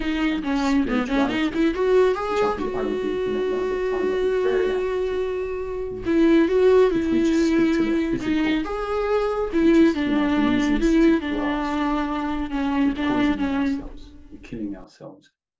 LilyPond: \new Staff \with { instrumentName = "viola" } { \time 4/4 \tempo 4 = 139 dis'4 cis'4 b8 cis'8 dis'8 e'8 | fis'4 gis'4 fis'2~ | fis'1~ | fis'2 e'4 fis'4 |
e'2. dis'4 | gis'2 e'4 d'4~ | d'4 e'4 d'2~ | d'4 cis'4 d'4 cis'4 | }